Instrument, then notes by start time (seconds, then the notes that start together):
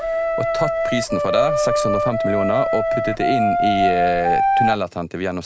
flute
0.00 E5
1.08 D5
2.10 E5
3.18 F5
4.22 G5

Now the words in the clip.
og tatt prisen fra der, 650 millioner, og puttet det inn i eh, tunnelalternativet gjennom